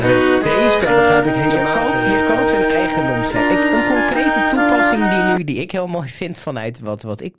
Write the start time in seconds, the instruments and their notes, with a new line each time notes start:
0.00 bassoon B2, cello D#4, violin F#4, clarinet B4
0.40 bassoon G#3, cello G#4, violin B4, clarinet D#5
0.83 bassoon A#3, cello D4, violin A#4, clarinet F5
1.23 bassoon D#4, cello D#4, clarinet G5
2.07 bassoon D#3
2.91 bassoon D#4
3.32 bassoon D4, cello F4, clarinet A#5
3.53 cello D#4
3.72 cello F4
3.94 clarinet G#5
4.14 bassoon D#4, cello D#4, clarinet G5
4.55 bassoon D4, cello F4, clarinet F5
4.95 cello D#4, bassoon D#4, clarinet F#5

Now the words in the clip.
NFT's, daar begrijp ik Je helemaal koopt, geen je reet van. koopt een eigendomsrecht. Ik, een concrete toepassing die, nu, die ik heel mooi vind vanuit wat, wat ik